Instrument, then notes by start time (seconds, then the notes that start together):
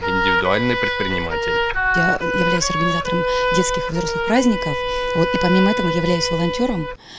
oboe
0.01 A#4
0.43 B4
1.30 A#4
1.74 F#4
2.20 B4
2.60 C#5
3.04 B4
3.94 A#4
4.34 B4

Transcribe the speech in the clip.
индивидуальный предприниматель. Я являюсь организатором детских и взрослых праздников, вот, и помимо этого являюсь волонтером,